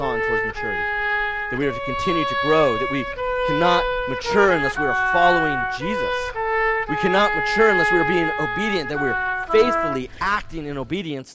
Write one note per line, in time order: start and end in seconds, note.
0.00 0.53 A4
0.55 1.60 G#4
1.61 3.16 C#5
3.16 4.22 B4
4.23 4.47 A#4
4.47 4.74 G#4
4.75 5.80 F#4
5.80 6.33 B4
6.34 6.87 A4
6.87 8.93 G#4
8.93 9.46 F#4
9.47 10.00 E4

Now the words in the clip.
on towards maturity, that we are to continue to grow, that we cannot mature unless we are following Jesus. We cannot mature unless we are being obedient, that we are faithfully acting in obedience